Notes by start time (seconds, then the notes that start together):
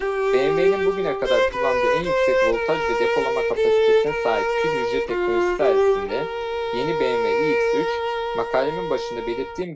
0.00 G4
1.25 C5
1.52 B4
2.04 C5
2.52 A#4
3.56 A4
4.06 A#4
5.09 F4
5.59 G4
6.08 A#4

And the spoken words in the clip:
BMW'nin bugüne kadar kullandığı en yüksek voltaj ve depolama kapasitesine sahip pil hücre teknolojisi sayesinde yeni BMW iX3 makalemin başında belirttiğim